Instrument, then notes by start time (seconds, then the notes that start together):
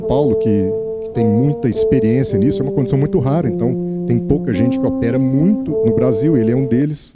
tuba
0.00 A3
1.14 A#3
1.73 A3
2.28 G3
3.42 F3
4.52 C4
5.69 A3